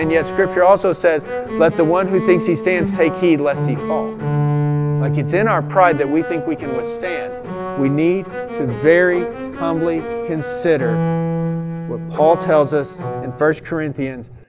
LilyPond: \new Staff \with { instrumentName = "double bass" } { \time 4/4 \tempo 4 = 143 fis2. b8 a8 | gis4 a4. g8 fis4~ | fis8 d8 a4 d2~ | d4.~ d16 d'4 b4 ais16~ |
ais8. b4 fis2 b16~ | b16 ais8 gis4 ais8 c'8 cis'8 b8 ais16~ | ais8. b4 e2~ e16~ | e4 fis2 b,4 | }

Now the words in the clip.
And yet scripture also says, let the one who thinks he stands take heed lest he fall. Like it's in our pride that we think we can withstand. We need to very humbly consider what Paul tells us in 1 Corinthians